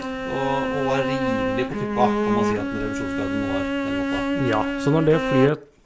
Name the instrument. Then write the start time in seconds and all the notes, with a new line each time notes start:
cello
0.00 C4
1.73 G#3
2.56 C#4
5.11 C4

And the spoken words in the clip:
Og, og var rimelig på tuppa, kan man si at den revolusjonsgarden var den natta. Ja, så når det flyet